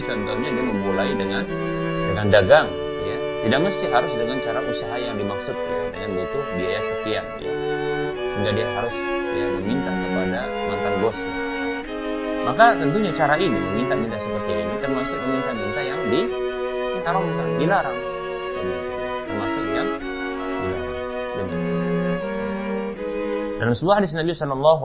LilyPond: <<
  \new Staff \with { instrumentName = "violin" } { \time 4/4 \tempo 4 = 81 b'2 cis''4 d''4~ | d''1 | e''2 fis''4 gis''4~ | gis''4 fis''4 f''4 fis''4 |
dis''4 e''2 dis''4 | e''4 fis''8 e''8 dis''4 cis''4~ | cis''4 dis''4 e''4 fis''8 e''8 | dis''4 cis''2 b'4 | }
  \new Staff \with { instrumentName = "violin" } { \time 4/4 fis'4 g'2 a'4~ | a'2. b'4 | cis''2 a'4 d''4 | cis''8 b'8 ais'4 b'4 ais'4 |
gis'2 cis''4 c''4 | cis''2 b'2 | cis''4. b'8 ais'8 gis'8 fis'4~ | fis'4 gis'4 ais'4 gis'4 | }
  \new Staff \with { instrumentName = "viola" } { \time 4/4 d'2 e'4 fis'4~ | fis'2.~ fis'8 gis'8 | a'2 fis'2 | f'4 cis'4 gis'4 cis'4 |
dis'4 cis'8 dis'8 e'8 fis'8 gis'4~ | gis'4 fis'2 gis'4 | fis'2 e'4 cis'4 | b2 ais4 dis'4 | }
  \new Staff \with { instrumentName = "cello" } { \time 4/4 b8 a8 g4 e4 d4~ | d2 d'8 cis'8 b4 | a2 d4 b4 | cis'4 fis4 gis4 ais4 |
c'4 cis'4 cis4 gis4 | cis'8 b8 ais4 b4 e4 | ais4 b4 cis'4 ais4 | b4 f4 g4 gis4 | }
>>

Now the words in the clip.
contohnya dia memulai dengan dengan dagang, ya. Tidak mesti harus dengan cara usaha yang dimaksud ya, dengan butuh biaya sekian ya. Sehingga dia harus ya meminta kepada mantan bosnya. Maka tentunya cara ini meminta-minta seperti ini termasuk meminta-minta yang di, diharamkan, dilarang demikian ya termasuk yang dilarang demikian dalam sebuah hadis Nabi Shallallahu